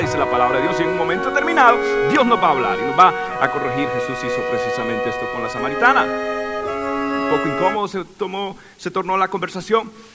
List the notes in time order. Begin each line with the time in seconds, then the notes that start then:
0.00 B3 D#4 F#4 B4
1.09 A#3 C#4 F#5
1.64 G#4
2.21 F#3 F#4 A#4
3.29 B3 B4 D#5
5.51 C4 G#4 D#5
6.65 C#4 C#5 E5